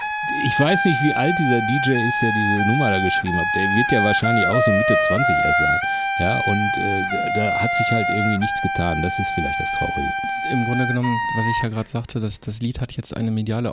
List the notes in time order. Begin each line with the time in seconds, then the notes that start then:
0.00 G#5
0.67 G5
1.94 G#5
2.58 G5
3.25 G#5
3.88 G5
4.23 F5
4.53 D#5
5.17 F5
5.81 G5
7.09 F5
8.40 G5
11.02 A#5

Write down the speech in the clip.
ich weiß nicht, wie alt dieser DJ ist, der diese Nummer da geschrieben hat. Der wird ja wahrscheinlich auch so Mitte 20 erst sein. Ja, und äh, da hat sich halt irgendwie nichts getan. Das ist vielleicht das Traurige. Im Grunde genommen, was ich ja gerade sagte, dass das Lied hat jetzt eine mediale